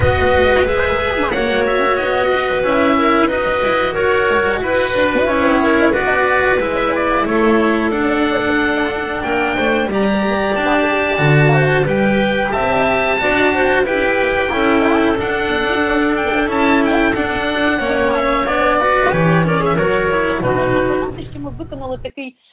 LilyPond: <<
  \new Staff \with { instrumentName = "oboe" } { \time 4/4 \tempo 4 = 91 dis''4 e''4 fis''8 e''8 dis''4 | e''4 dis''4 cis''4 b'4 | cis''4 d''4 e''8 d''8 cis''4 | fis''2 g''4 ais''4 |
a''2 g''4 a''4~ | a''4 g''2 fis''4~ | fis''8 g''8 a''8 g''8 fis''4. e''8 | d''4 cis''8 d''16 e''16 cis''4 b'4 | }
  \new Staff \with { instrumentName = "clarinet" } { \time 4/4 b'2 cis''4. b'8~ | b'8 ais'8 b'4 ais'4 b'4~ | b'8 ais'8 b'2 a'4~ | a'2 ais'8 c''8 d''4~ |
d''4. c''8 b'4 e''4 | d''8 c''8 b'4 a'2~ | a'2. cis''4~ | cis''8 b'4 ais'16 gis'16 ais'4 fis'4 | }
  \new Staff \with { instrumentName = "cello" } { \time 4/4 fis'4 gis'4 fis'2 | e'4 fis'2. | e'4 fis'4 e'2 | d'2. g'4~ |
g'4 fis'4 g'2 | fis'4 g'4 e'4 d'4~ | d'4 e'4 d'4 cis'4 | d'8 fis'8 g'8 cis'8 fis'8 e'8 dis'4 | }
  \new Staff \with { instrumentName = "double bass" } { \time 4/4 b4 gis4 ais4 b4 | cis'4 dis'8 e'8 fis'4 e'8 d'8 | cis'4 b4 gis4 a4 | d'2 ais8 a8 g4 |
d'4 d4 g4 c'4 | d'4 e'4 cis'4 d'4~ | d'4 cis'4 d'4 ais4 | b4 e4 fis4 b,4 | }
>>